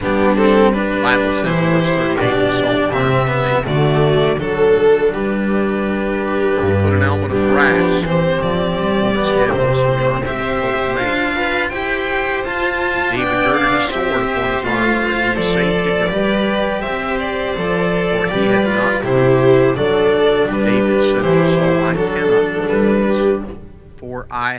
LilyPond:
<<
  \new Staff \with { instrumentName = "violin" } { \time 4/4 \tempo 4 = 82 g'8 a'8 b'4 c''4 d''4 | e''4 d''4 a'4 b'4~ | b'2 g'4 c''8 d''8~ | d''4 c''4 e''4 f''4 |
g''4 a''4 g''8 f''8 e''4 | f''4 d''2 e''8 d''8~ | d''2 c''4 d''4 | b'4 c''4 a'4 b'4 | }
  \new Staff \with { instrumentName = "viola" } { \time 4/4 d'4 g'2.~ | g'4 fis'4 a'4 g'4~ | g'2 d'4 g'4~ | g'2 c''4. b'8 |
c''2 d''4 c''4~ | c''2 b'4 c''4~ | c''4 b'4 g'4 a'4 | g'2 a'4. g'8 | }
  \new Staff \with { instrumentName = "cello" } { \time 4/4 b8 c'8 d'4 e'4 d'4 | c'8 b8 a4 d'2~ | d'2 b4 c'4~ | c'8 b8 c'4 g'4 f'4 |
g'4 f'4 d'4 g'4 | f'4 a'4 g'2 | a'4 g'8 f'8 e'4 d'4~ | d'4 e'4 d'2 | }
  \new Staff \with { instrumentName = "double bass" } { \time 4/4 g2 e4 b,4 | c4 d4 fis4 g4~ | g4 g,4 g8 f8 e8 f8 | g4 c4 c'4 d'4 |
e'4 f'4 b4 c'4 | a4 f4 g4 c'4 | f4 g4 c4 fis4 | g4 e4 fis4 g4 | }
>>